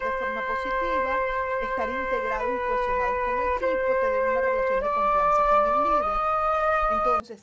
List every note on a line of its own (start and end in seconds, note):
0.00 2.38 C5
2.38 3.58 B4
3.61 4.81 C5
4.81 6.01 D5
6.01 7.20 D#5